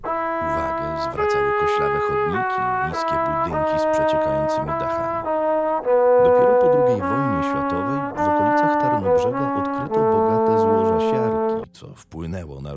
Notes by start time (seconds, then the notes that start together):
0.04 E4
1.17 G#4
2.33 F#4
2.92 E4
3.52 D#4
4.66 E4
5.24 D#4
5.83 B3
6.98 C#4
8.16 D4
9.02 B3
9.30 C#4
9.88 A3